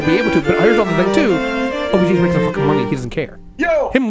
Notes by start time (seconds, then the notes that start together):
0.00 B3 D4 B4 G5
0.21 C#4 E4
0.42 D4 F4 A4 F5
0.84 G3 G4 A#4 E5
1.05 D5
1.26 A3 C4 C5 F5
1.70 A#3 D4 D5
1.90 F4 A#4
2.11 F3 C5
2.33 D#4 A4
2.52 G3 D4 G4 A#4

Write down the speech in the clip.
be able to. But here's all the thing too: Oh, OBJ's making some fucking money. He doesn't care. Yo, Him